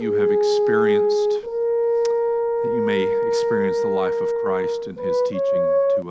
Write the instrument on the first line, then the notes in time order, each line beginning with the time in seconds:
horn
0.00 G#4
1.42 A#4
4.96 B4
5.31 C#5